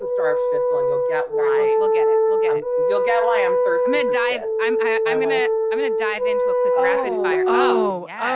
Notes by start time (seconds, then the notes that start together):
0.00 B4
1.30 A4
2.61 B4
4.41 A4
6.17 B4
7.03 F#4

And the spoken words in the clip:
the star of Shtisel, and you'll get why. right, we'll, we'll get it. We'll get I'm- it. you'll get why I'm thirsty. I'm gonna for dive. Shtis. I'm I, I'm Uh, gonna I'm gonna dive into a quick Oh, rapid fire. Oh, Oh, yes.